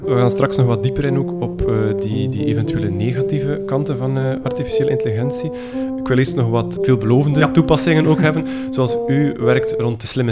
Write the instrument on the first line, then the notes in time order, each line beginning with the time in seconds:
tuba
0.01 G3
1.05 F3
1.58 G3
2.10 C3
2.37 D3
2.63 E3
2.87 F3
3.13 G3
4.17 C4
4.44 B3
4.69 A3
5.20 B3
5.72 C4
6.26 F3
6.75 G3
7.31 C4
8.86 A#3
9.40 A3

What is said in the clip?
We gaan straks nog wat dieper in ook op die, die eventuele negatieve kanten van artificiële intelligentie. Ik wil eerst nog wat veelbelovende toepassingen ook hebben, zoals u werkt rond de slimme